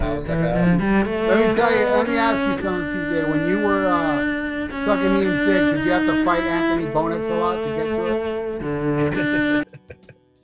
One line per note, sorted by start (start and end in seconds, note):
0.00 0.25 D3
0.27 0.53 E3
0.53 0.79 F3
0.79 1.05 G3
1.05 1.57 A3
1.58 2.06 B3
2.06 2.58 C#4
2.61 4.69 D4
4.71 5.23 C#4
5.23 5.75 D4
5.75 6.26 D#4
6.26 6.78 E4
6.79 8.60 A3
8.60 9.12 D3
9.14 9.63 D4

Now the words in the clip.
I was like, uh, Let me tell you. Let me ask you something, TJ. When you were uh, sucking Ian's dick, did you have to fight Anthony Bonex a lot to get to it?